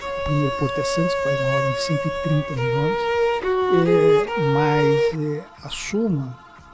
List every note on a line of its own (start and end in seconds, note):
0.00 2.56 C#5
2.56 3.42 A#4
3.42 3.85 F#4
3.85 4.27 G#4
4.27 5.13 A#4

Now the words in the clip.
O primeiro porto é Santos, que faz na ordem de 130 milhões. É, mas é, a soma